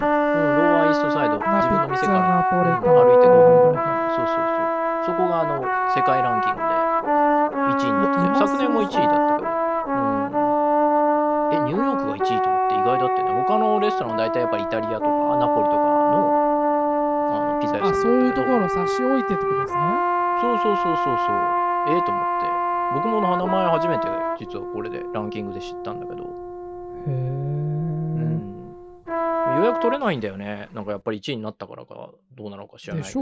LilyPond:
\new Staff \with { instrumentName = "trombone" } { \time 4/4 \tempo 4 = 64 d'4. e'8 fis'4 b4 | e'2 fis'4 e'8 d'8 | cis'4. d'8 e'8 cis'8 d'4~ | d'8 cis'8 fis'2 e'4 |
d'2. g'4~ | g'4 f'2.~ | f'4 e'4 f'2~ | f'2. e'4 | }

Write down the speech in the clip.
うん、ローアンイーストサイド、ナ自分の店から、ナポレタンうん歩いて5分ぐらいかあはいな。そうそうそう。そこがあの、世界ランキングで 1位になってて昨年も1位だったけど。うん。え、ニューヨークが1位と思って意外だってね。他のレストランは大体やっぱりイタリアとか、ナポリとかの、あの、ピザ屋さんあ、だったけど。そういうところを差し置いてってことですね。そうそうそうそうそう。ええと思って。僕も名前初めて実はこれでランキングで知ったんだけど。へえ、うん。予約取れないんだよね。なんかやっぱり1位になったからかどうなのか知らないでけど。